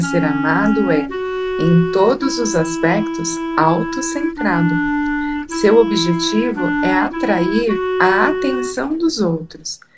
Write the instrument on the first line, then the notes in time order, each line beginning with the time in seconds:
clarinet
0.00 C#4
1.09 F#4
2.19 E4
4.36 D4
5.49 E4
6.54 D4
7.11 E4
7.66 F#4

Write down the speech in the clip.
ser amado é em todos os aspectos autocentrado. Seu objetivo é atrair a atenção dos outros